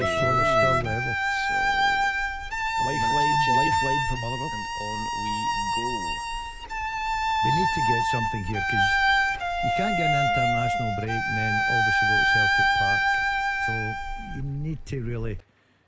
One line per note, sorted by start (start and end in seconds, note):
0.00 0.83 E5
0.84 2.50 G5
2.50 4.15 A5
4.15 6.65 A#5
6.69 8.53 A5
8.53 9.36 G5
9.39 11.06 F5
11.06 14.39 G5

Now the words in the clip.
Oh, so they're still level. So, couple of minutes Lifeline, to check it, lifeline for Motherwell. and on we go. They need to get something here because you can't get an international break and then obviously go to Celtic Park. So you need to really